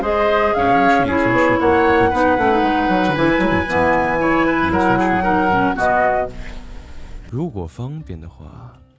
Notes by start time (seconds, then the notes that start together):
0.00 G#3 G#4 C5 D#5
0.54 C#4 C#5 F5
1.06 E4 G#4 C#5
1.31 B3
1.59 A#3 C#5 F#5
2.09 B3 D#4 B4
2.37 A3 C#4
2.50 D#4
2.62 G#3
2.88 F#3
3.14 E3 E4 G#5
3.37 F#3
3.67 E3 B3
4.19 E4 C#5
4.46 B4
4.70 F#3 A#4 F#5
4.98 G#4
5.22 D#4 A#4
5.51 C#4
5.74 B2 B3 F#4 D#5